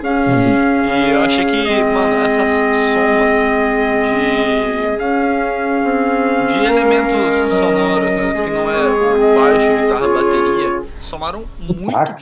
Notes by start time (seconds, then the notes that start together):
0.00 C#4 G#4 F5
0.83 C#3
1.64 G#3 C4 D#5
4.98 C#4 F5
5.83 C4
6.66 A#3 A#4
7.10 G#3
7.49 F#3 D#5
8.34 G#3 G#4
8.73 C4 C#5
8.98 A#3
9.14 C4
9.20 D#5
9.99 C#3 F4 C#5